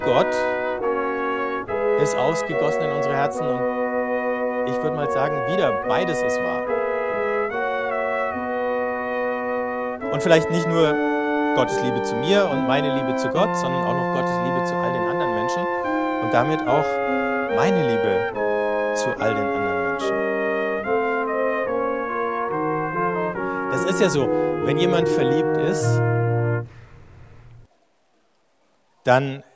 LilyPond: <<
  \new Staff \with { instrumentName = "trumpet" } { \time 4/4 \tempo 4 = 72 b'4 cis''4 e''2 | dis''2 cis''4 dis''4 | e''4 fis''8 e''8 dis''2 | e''4 fis''4 g''2 |
a''2. g''4 | f''4 g''4 gis''4 f''4 | dis''4 f''8 dis''8 cis''4 c''4 | ais'4 gis'4 fis'4 f'4 | }
  \new Staff \with { instrumentName = "horn" } { \time 4/4 fis'2 b'4 cis''4 | b'2 cis''4 b'4~ | b'4 cis''4 b'2 | a'2 ais'4 c''4~ |
c''1 | cis''2 c''4 gis'4 | ais'4 c''4. ais'4 a'8 | fis'4 f'4. dis'4 d'8 | }
  \new Staff \with { instrumentName = "trombone" } { \time 4/4 dis'4 cis'4 gis'4 fis'4~ | fis'1 | gis'4 fis'2. | e'4 d'2 e'4 |
f'1 | gis'4 ais'4 dis'4 cis'4~ | cis'4 c'4 cis'8 f'8 fis'8 f'16 dis'16 | cis'4 b8 ais2~ ais8 | }
  \new Staff \with { instrumentName = "tuba" } { \time 4/4 b4 ais4 gis4 ais4 | b2 ais4 b4 | ais8 gis8 ais4 b2 | cis'4 d'4 g4 c'4 |
f2 f'4 dis'4 | cis'8 c'8 ais4 gis4 cis'4 | g4 a4 ais4 dis8 f8 | fis8 f8 dis8 d8 dis4 ais,4 | }
>>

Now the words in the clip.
Gott ist ausgegossen in unsere Herzen und ich würde mal sagen, wieder beides ist wahr. Und vielleicht nicht nur Gottes Liebe zu mir und meine Liebe zu Gott, sondern auch noch Gottes Liebe zu all den anderen Menschen und damit auch meine Liebe zu all den anderen Menschen. Das ist ja so, wenn jemand verliebt ist, dann